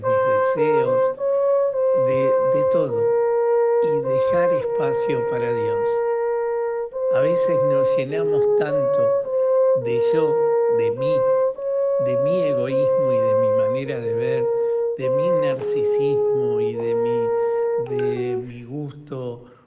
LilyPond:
\new Staff \with { instrumentName = "horn" } { \time 4/4 \tempo 4 = 104 c''4 ais'8 c''8 cis''4 c''4~ | c''4 ais'2 c''4 | ais'1 | c''2 gis'4 cis''4 |
c''4 ais'2 c''4 | cis''2 c''2 | ais'2 c''4 gis'4~ | gis'4 ais'2 gis'8 fis'8 | }